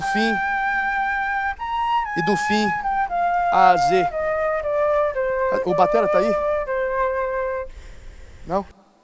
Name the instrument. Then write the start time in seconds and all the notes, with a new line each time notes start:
flute
0.00 G5
1.59 A#5
2.05 G#5
2.82 G5
3.08 F5
4.11 D#5
4.62 D5
5.14 C5
5.67 D5
6.66 C5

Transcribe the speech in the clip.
fim e do fim a Z. O batera está aí? Não?